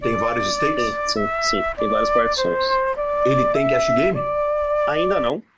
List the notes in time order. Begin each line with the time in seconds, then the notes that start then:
0.01 D5
1.15 E5
1.77 D5
2.36 C5
2.95 D5
3.53 E5
4.13 D5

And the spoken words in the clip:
tem vários stakes? Sim, sim, sim, tem várias partições. Ele tem cash game? Ainda não.